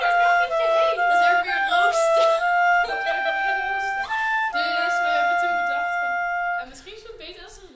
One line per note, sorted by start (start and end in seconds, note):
0.00 0.48 F5
0.48 0.95 E5
0.95 1.43 F5
1.46 1.69 G5
1.69 1.92 F5
1.92 2.39 E5
2.39 2.87 F5
2.87 4.06 G5
4.07 4.52 A5
4.52 6.66 F5